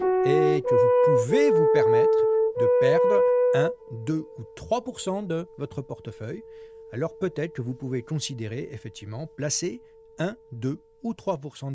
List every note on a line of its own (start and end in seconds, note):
0.00 0.63 F#4
0.64 1.27 B4
1.28 2.55 A4
2.55 3.77 B4
3.77 11.35 A4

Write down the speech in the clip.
et que vous pouvez vous permettre de perdre 1, 2 ou 3% de votre portefeuille, alors peut-être que vous pouvez considérer effectivement placer 1, 2 ou 3%